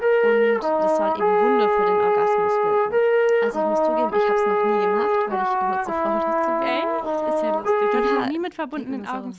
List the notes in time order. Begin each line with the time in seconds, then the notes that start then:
0.00 A#4
0.61 D#4
1.19 G#4
2.91 A#4
3.53 D#4
4.11 G#4
5.30 F#4
5.87 E4
7.04 D#4
7.64 G#4